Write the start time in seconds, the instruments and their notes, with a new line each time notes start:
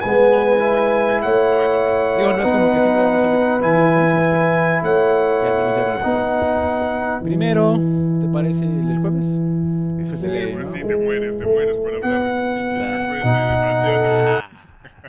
0.00 tuba G#3, trombone B3, horn B4, trumpet G#5
0.59 trombone E4
1.22 tuba A3, horn C#5, trumpet F#5
2.41 tuba B3, trombone D#4, horn B4
3.60 tuba E3, trombone E4, trumpet G#5
4.82 tuba A3, horn C#5, trumpet F#5
6.00 tuba B3, trombone D#4, horn B4
7.20 tuba E3, trombone E4, trumpet G#5
10.21 tuba F#3
10.82 tuba G#3
11.43 tuba A3
12.02 tuba B3, trumpet F#5
13.22 tuba B2, trombone D#4
13.83 horn A4